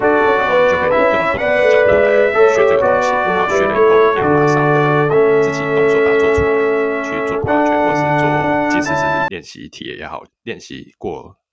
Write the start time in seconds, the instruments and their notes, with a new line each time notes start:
0.00 tuba D4, trombone F#4, horn A4, trumpet D5
0.25 tuba C#4
0.47 tuba B3, horn B4
0.91 trombone E4, trumpet E5
0.97 tuba C#4
1.19 horn C#5
1.37 tuba B3, trombone B4, horn D5, trumpet F#5
1.62 tuba A3
1.85 tuba G#3, trumpet E5
2.33 tuba A3, trombone A4, horn C#5
2.56 trombone G4
2.81 tuba B3, trombone F#4, trumpet D5
3.02 horn B4
3.24 tuba F#3, horn A4
3.48 tuba G3, trombone E4, horn B4
3.70 tuba A3, horn A4, trumpet C#5
4.15 tuba D3, trombone F#4
4.21 trumpet D5
5.09 tuba A3, trombone C#4, trumpet E5
7.45 tuba D4, trombone D4, trumpet F#5
7.88 tuba D3
8.40 tuba D4
8.85 tuba C#4, trombone E4, trumpet A5